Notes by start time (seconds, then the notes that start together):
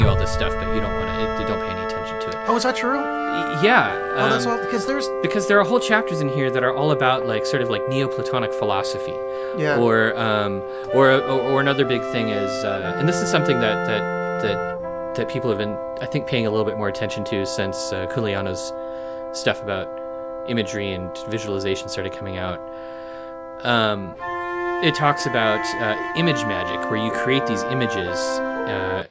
0.00 A3 A4 C#5 E5
2.89 D4 D5 F5
3.88 B3 G4 G5
4.84 C4 C5 E5
10.86 B3 D5
11.82 C4 C5 E5
12.82 F3 A4 F5
14.74 C4 E4 G5
24.18 F4 A5
25.17 E4
26.14 D4 D5
26.61 C4
27.11 A#3 G5
28.05 C4 E4 C5
28.55 A#4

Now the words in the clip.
you all this stuff, but you don't want to. Don't pay any attention to it. Oh, is that true? Yeah. Oh, that's um, all because there's because there are whole chapters in here that are all about like sort of like Neoplatonic philosophy, Yeah. or um, or, or or another big thing is, uh, and this is something that that that that people have been, I think, paying a little bit more attention to since uh, Culianu's stuff about imagery and visualization started coming out. Um, it talks about uh, image magic, where you create these images uh,